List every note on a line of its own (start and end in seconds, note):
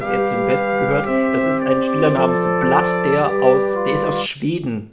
0.00 1.07 G3
0.00 2.15 G4
0.00 1.05 B4
0.00 1.06 F5
1.05 2.14 C4
1.05 3.19 C5
1.05 1.60 E5
1.60 4.26 D5
2.14 3.20 F3
2.14 3.23 A4
3.20 4.26 G3
3.20 3.74 G4
3.20 4.26 B4
3.74 4.26 F4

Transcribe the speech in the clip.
dass er zu den Besten gehört. Das ist ein Spieler namens Blatt, der aus, der ist aus Schweden.